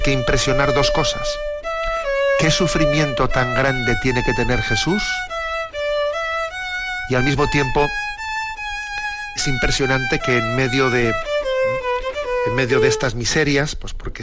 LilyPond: \new Staff \with { instrumentName = "violin" } { \time 4/4 \tempo 4 = 147 d''1 | e''4 cis''4 d''2 | e''4 fis''4 a''4 g''4 | fis''4 e''4 d''4 e''4 |
fis''4. g''8 a''4 gis''4 | a''4 gis''2 fis''4 | g''4 e''4 fis''4 e''8 d''8 | c''4 b'8 c''16 d''16 b'4 a'4 | }